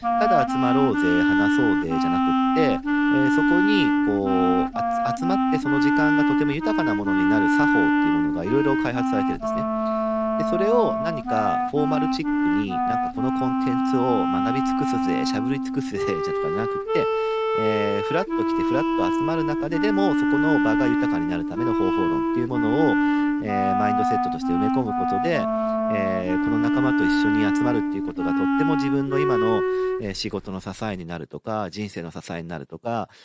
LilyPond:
\new Staff \with { instrumentName = "clarinet" } { \time 4/4 \tempo 4 = 64 ais8 c'8 d'4 c'4 d'4~ | d'8 c'8 ais8 c'8 d'4 dis'8 d'8~ | d'4 dis'8 c'8 a2 | b8 c'8 d'8 b8 c'2~ |
c'4 g'4 a'4. e'8~ | e'4 d'2 e'4 | d'4 b4 c'8 b8 a4 | d'2 cis'4 fis'4 | }